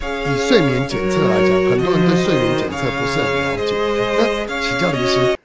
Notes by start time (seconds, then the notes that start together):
0.00 C#4 G#4 C#5 F5
0.89 F#3 F#4 A#4 C#5
1.78 F3 C5 D#5
2.23 D#3
2.68 C#3 G#4 C#5 F5
3.57 G#3 C5 D#5
4.48 C#4 C#5 F5
4.92 F#4 D#5